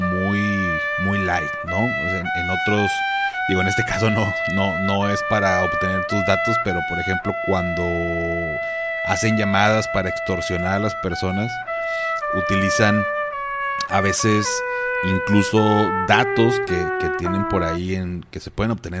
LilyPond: \new Staff \with { instrumentName = "trumpet" } { \time 4/4 \tempo 4 = 108 d''2. e''4 | fis''4 g''4 fis''4 e''4~ | e''4 d''2 e''4 | fis''4 e''2.~ |
e''1 | fis''4 e''4 d''2 | cis''4 d''8 cis''8 b'2 | a'4 g'4 fis'4 e'4 | }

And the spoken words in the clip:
muy, muy light, ¿no? en, otros, digo, en este caso no, no, no es para obtener tus datos, pero por ejemplo, cuando hacen llamadas para extorsionar a las personas, utilizan a veces incluso datos que, que, tienen por ahí en que se pueden obtener